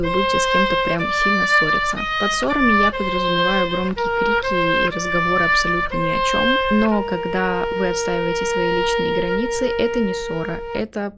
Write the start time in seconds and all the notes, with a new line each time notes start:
0.02 C5
0.98 D5
1.95 D#5
2.49 D5
2.92 C5
3.96 A#4
4.42 C5
4.90 D5
5.90 C5
6.90 A#4